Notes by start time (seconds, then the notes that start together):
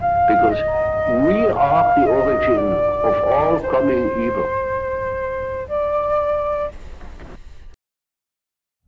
0.00 F5
0.49 D#5
1.55 F5
2.06 D#5
2.57 D5
3.62 C5
5.68 D5